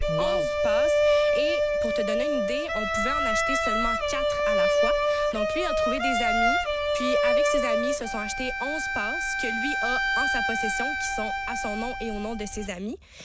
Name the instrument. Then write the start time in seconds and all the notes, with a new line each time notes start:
violin
0.01 D5
2.68 E5
4.00 D5
5.35 D#5
5.99 F5
6.65 D5
8.03 G5